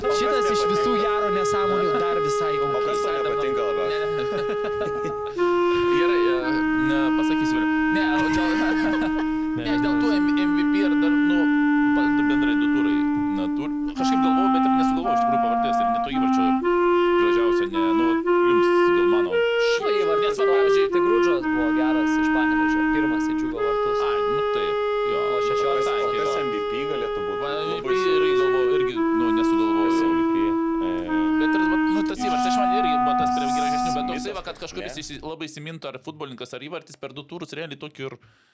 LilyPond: \new Staff \with { instrumentName = "clarinet" } { \time 4/4 \tempo 4 = 56 gis'1~ | gis'4 f'4 dis'2~ | dis'4 d'2.~ | d'4 c'4 ais4 c'8 f'8~ |
f'8 e'8 f'4 ais'8 gis'8 g'8 f'8 | dis'2 gis'2~ | gis'2 fis'4 e'4~ | e'4 dis'4 b2 | }